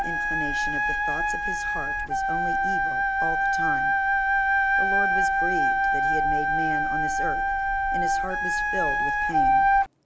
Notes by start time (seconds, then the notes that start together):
0.00 G#5
2.09 G5
8.28 G#5
9.32 G5